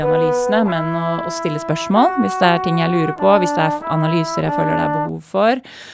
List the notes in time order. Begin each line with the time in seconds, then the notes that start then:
0.01 B3
0.66 E4
1.94 F#4
3.18 D4
3.81 E4
4.47 D4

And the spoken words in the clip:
analysene, men å, å stille spørsmål hvis det er ting jeg lurer på, hvis det er analyser jeg føler det er behov for.